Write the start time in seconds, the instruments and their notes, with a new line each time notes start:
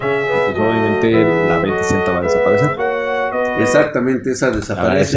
0.00 tuba C#3, trombone C#4, horn G#4, trumpet E5
0.26 trombone B3
0.53 tuba F#3, trombone A3, horn F#4, trumpet D#5
1.11 tuba E3, trombone B3, horn G#4, trumpet E5
1.64 tuba F#3, trombone F#4, horn A4, trumpet D#5
2.20 tuba G#3, trombone B3, horn B4, trumpet E5
2.76 tuba A#3, trombone F#4, horn C#5, trumpet F#5
3.31 tuba B3, horn B4, trumpet D#5